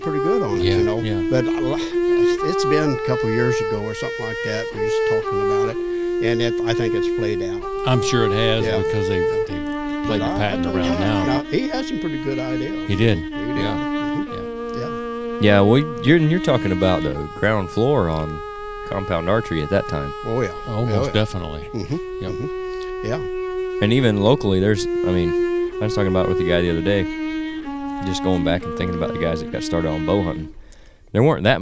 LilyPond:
\new Staff \with { instrumentName = "viola" } { \time 4/4 \tempo 4 = 63 g'8 f'8 e'4 f'8 g'8 a'4 | ais'4 a'8 g'8 f'2 | g'4 a'4 d'4 c'8 d'8 | dis'2 d'4 ais4~ |
ais4 dis'4 gis'2~ | gis'2. fis'4~ | fis'2 f'4 fis'4 | dis'4 cis'4 ais4 dis'4 | }